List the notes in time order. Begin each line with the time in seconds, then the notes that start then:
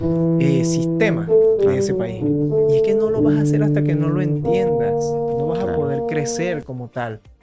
0.00 E3
1.28 A3
1.57 G3
1.88 F#3
2.21 D3
2.50 A3
3.16 D3
4.44 A#3